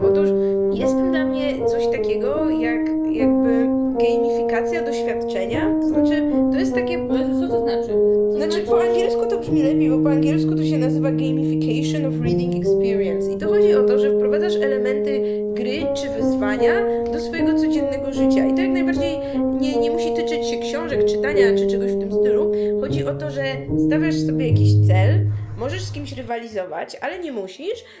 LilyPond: \new Staff \with { instrumentName = "tuba" } { \time 4/4 \tempo 4 = 76 g4 c'4 ais8 gis8 dis'4 | c'4 ais2 dis'8 d'8 | c'8 b8 c'8 ais8 gis4 ais4 | dis2.~ dis8 f8 |
g4 gis2. | cis'8 c'8 ais4 dis'8 cis'8 c'4 | cis'8 c'8 ais4. gis8 g4 | gis4 cis4 dis4 gis,4 | }